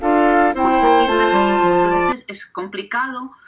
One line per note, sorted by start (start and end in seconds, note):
0.00 0.53 D4
0.00 0.54 F4
0.00 0.54 A4
0.00 0.54 F5
0.53 0.80 C4
0.53 1.07 E4
0.53 1.88 C5
0.53 1.07 G5
0.80 1.05 A#3
1.05 1.31 A3
1.05 2.12 F4
1.05 2.12 A5
1.31 1.58 G3
1.62 2.12 F3
1.90 2.12 D5